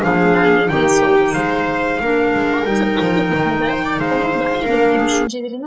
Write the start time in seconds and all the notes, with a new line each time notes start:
0.00 F3 D4 G#4 F5
0.68 D#3 D#4 G4 G5
1.33 G#3 C5 F5
2.00 A#3 D4 A#4
2.34 G#3
2.64 G3 D#4 G5
3.00 F3
3.33 D#3
3.67 C5
3.84 D5
3.98 G#3 C5 F5
4.62 A#3 D4 A#4
4.98 G#4